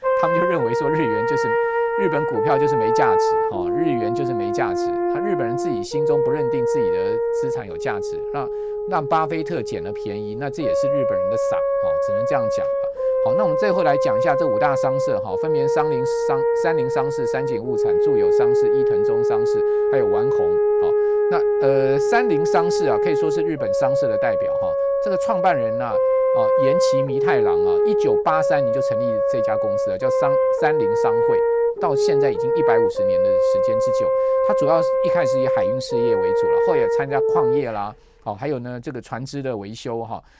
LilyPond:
\new Staff \with { instrumentName = "horn" } { \time 4/4 \tempo 4 = 51 c''8 ais'4. a'4 f'4~ | f'4 ais'4. gis'4.~ | gis'4 cis''2 c''4~ | c''4 ais'2 gis'4~ |
gis'1 | cis''2 c''4 gis'4 | cis''4. c''8 ais'4 gis'8 ais'8 | c''2~ c''8 ais'4 a'8 | }